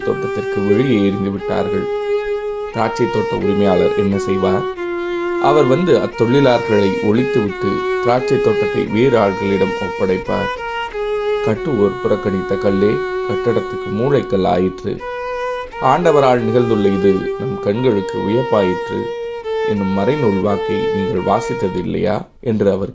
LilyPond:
\new Staff \with { instrumentName = "violin" } { \time 4/4 \tempo 4 = 88 g'2 gis'2 | ais'4 gis'4 fis'4 f'4~ | f'4 ais'4. gis'8 fis'4 | gis'4 ais'2 b'8 ais'8 |
gis'4 fis'2.~ | fis'2 b'4 ais'8 gis'8 | g'2 ais'2~ | ais'8 a'8 ais'4 a'4 ais'4 | }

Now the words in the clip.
தோட்டத்திற்கு வெளியே எறிந்து விட்டார்கள். திராட்சை தோட்ட உரிமையாளர் என்ன செய்வார்? அவர் வந்து அத்தொழிலாளர்களை ஒழித்துவிட்டு திராட்சை தோட்டத்தை வேறு ஆள்களிடம் ஒப்படைப்பார். கட்டுவோர் புறக்கணித்த கல்லே கட்டடத்துக்கு மூளைக்கல் ஆயிற்று. ஆண்டவரால் நிகழ்ந்துள்ள இது நம் கண்களுக்கு வியப்பாயிற்று. என்னும் மறைநூல் வாக்கை நீங்கள் வாசித்ததில்லையா? என்று அவர்